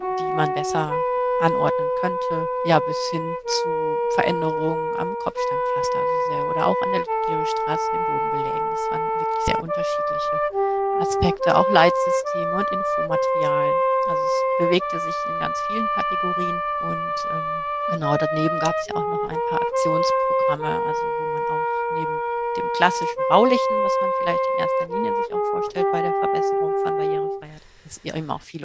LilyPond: \new Staff \with { instrumentName = "saxophone" } { \time 4/4 \tempo 4 = 70 fis'4 b'2. | ais'2~ ais'16 b'4.~ b'16~ | b'16 a'2. d''8.~ | d''16 g'4 c''4 d''4 c''8.~ |
c''4~ c''16 d''2~ d''8.~ | d''4 dis''4 gis'8 ais'8 c''4 | ais'2. c''4~ | c''4 ais'8 gis'8 g'2 | }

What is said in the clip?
die man besser anordnen könnte, ja, bis hin zu Veränderungen am Kopfsteinpflaster, also sehr, oder auch an der Ludgeri-Straße den Boden belegen. Das waren wirklich sehr unterschiedliche Aspekte, auch Leitsysteme und Infomaterial. Also es bewegte sich in ganz vielen Kategorien und ähm, genau daneben gab es ja auch noch ein paar Aktionsprogramme, also wo man auch neben dem klassischen baulichen, was man vielleicht in erster Linie sich auch vorstellt bei der Verbesserung von Barrierefreiheit, dass eben auch viel